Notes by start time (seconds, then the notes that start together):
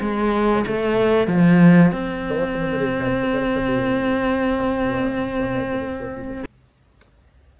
0.00 G#3
0.66 A3
1.27 F3
1.91 C4